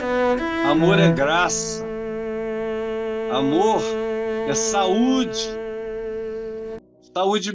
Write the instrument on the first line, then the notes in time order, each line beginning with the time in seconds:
cello
0.00 B3
0.38 E4
0.77 E3
1.19 A3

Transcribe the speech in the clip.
Amor é graça. Amor é saúde. Saúde